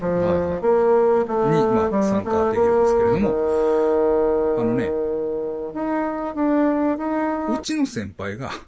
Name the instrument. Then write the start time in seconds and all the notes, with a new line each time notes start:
bassoon
0.00 F3
0.61 A#3
1.27 A3
1.90 G3
2.24 A3
2.54 A#3
3.19 D#3
5.73 D#4
6.35 D4
6.97 D#4